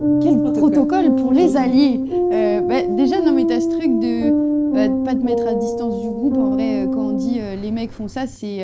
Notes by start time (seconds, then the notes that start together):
0.00 D4
1.02 C4
2.10 F4
3.14 E4
4.20 D4
4.70 C4
5.24 A#3
6.30 C4